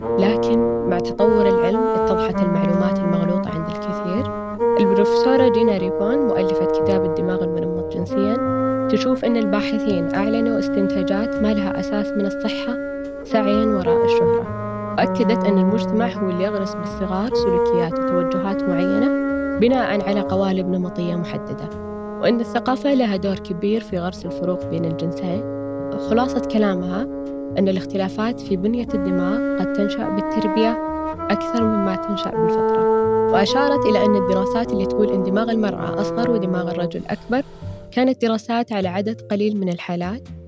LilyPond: \new Staff \with { instrumentName = "bassoon" } { \time 4/4 \tempo 4 = 52 ais,4 ais8 a8 g4 gis4 | ais4 dis2 c'4 | cis'2.~ cis'8 c'8 | ais8 gis8 fis4 gis4 ais8 c'8 |
cis'4 cis4 gis2~ | gis4 cis2.~ | cis4 cis'4 dis'4 e'4 | a4 b4 b,4 e4 | }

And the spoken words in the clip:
لكن مع تطور العلم اتضحت المعلومات المغلوطة عند الكثير. البروفيسورة جينا ريبون مؤلفة كتاب الدماغ المنمط جنسيا تشوف أن الباحثين أعلنوا استنتاجات ما لها أساس من الصحة سعيا وراء الشهرة. وأكدت أن المجتمع هو اللي يغرس بالصغار سلوكيات وتوجهات معينة بناء على قوالب نمطية محددة وأن الثقافة لها دور كبير في غرس الفروق بين الجنسين. خلاصة كلامها أن الاختلافات في بنية الدماغ قد تنشأ بالتربية أكثر مما تنشأ بالفطرة. وأشارت إلى أن الدراسات اللي تقول أن دماغ المرأة أصغر ودماغ الرجل أكبر كانت دراسات على عدد قليل من الحالات